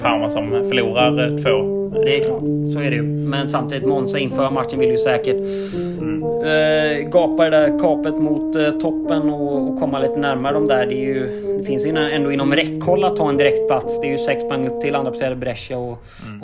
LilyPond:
\new Staff \with { instrumentName = "tuba" } { \time 4/4 \tempo 4 = 126 d'4 g4 d4 g4 | a4 d2. | g4 c'8 ais8 a4 g4 | f8 dis8 ais2 dis'4 |
d'4 dis'2 d'4 | c'4 ais4 gis2 | g8 gis8 ais4 dis4 gis4 | a4 ais2. | }